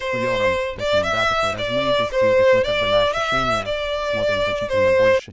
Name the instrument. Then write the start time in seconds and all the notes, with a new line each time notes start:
violin
0.00 C5
0.79 D5
1.03 E5
1.58 D5
2.11 C5
2.64 D5
3.12 E5
3.65 D5
4.68 C5